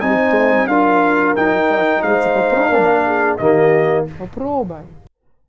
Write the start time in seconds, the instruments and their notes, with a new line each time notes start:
0.00 tuba C4, trombone D#4, horn C5, trumpet G#5
0.67 tuba D4, trombone F4, horn A#4, trumpet F5
1.35 trombone D#4, tuba D#4, trumpet G5
2.02 tuba G#3, horn C5, trumpet F5
2.69 tuba A#3, trombone D4, horn A#4
3.05 horn G#4
3.37 tuba D#3, trombone A#3, horn G4, trumpet D#5